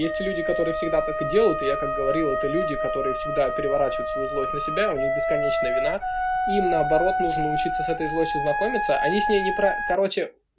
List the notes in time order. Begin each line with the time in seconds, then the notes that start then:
0.00 D#5
4.95 E5
5.99 F#5
7.97 G#5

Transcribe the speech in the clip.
Есть люди, которые всегда так и делают, и я, как говорил, это люди, которые всегда переворачивают свою злость на себя, у них бесконечная вина. Им, наоборот, нужно научиться с этой злостью знакомиться. Они с ней не про... Короче,